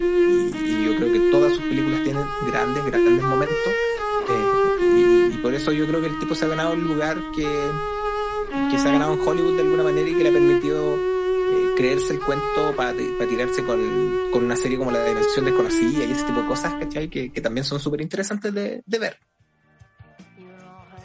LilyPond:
\new Staff \with { instrumentName = "viola" } { \time 4/4 \tempo 4 = 113 f'4 dis'4 f'4 dis'4 | gis'4. f'8 g'8 ais'4 gis'8 | g'4 f'4 dis'2~ | dis'2 gis'2 |
cis'4 fis'2 f'4 | fis'2. gis'4 | fis'1 | gis'4 fis'8 e'8 d'2 | }